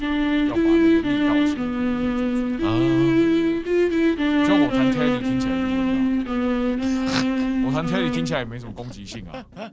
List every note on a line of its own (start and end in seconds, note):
0.00 0.52 D4
0.54 1.03 E4
1.03 1.55 D4
1.56 2.59 B3
2.59 3.63 E4
3.65 3.90 F4
3.90 4.16 E4
4.17 4.69 D4
4.69 4.94 C4
4.94 5.20 B3
5.21 6.25 C4
6.26 6.78 B3
6.78 7.82 C4
7.82 8.34 B3